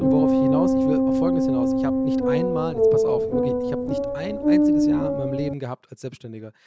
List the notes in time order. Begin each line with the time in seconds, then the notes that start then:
0.00 C4
2.20 B3
2.74 A3
3.31 B3
3.87 C#4
4.42 D4
4.98 C#4